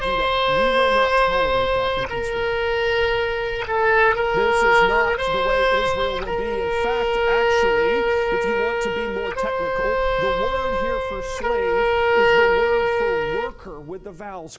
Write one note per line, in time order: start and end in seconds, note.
0.00 2.07 C5
2.10 3.65 A#4
3.68 4.15 A4
4.15 5.17 A#4
5.17 6.21 C5
6.26 9.35 A#4
9.35 11.42 C5
11.42 13.49 A#4